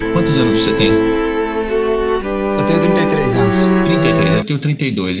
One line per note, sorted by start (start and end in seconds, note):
0.00 1.12 A2
0.00 2.23 C4
0.00 1.65 E4
0.00 2.21 A4
1.14 2.20 A3
1.68 2.23 F#4
2.20 3.31 G3
2.20 3.32 D4
2.20 4.42 G4
2.20 3.32 B4
3.32 3.88 F#3
3.32 4.42 E4
3.32 4.42 C#5
3.89 4.42 E3